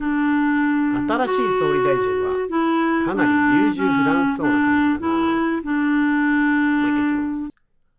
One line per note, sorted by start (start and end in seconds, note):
0.00 1.24 D4
1.24 2.49 F#4
2.49 3.11 E4
3.14 3.75 D4
3.75 4.37 C#4
4.39 4.99 D4
4.99 5.61 E4
5.63 7.50 D4